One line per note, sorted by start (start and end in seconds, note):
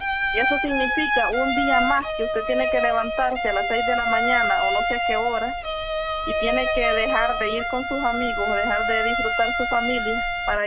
0.00 0.66 G5
0.68 1.32 G#5
1.32 1.98 F5
2.03 3.34 D#5
3.34 5.63 F5
5.63 7.59 D#5
7.59 10.56 F5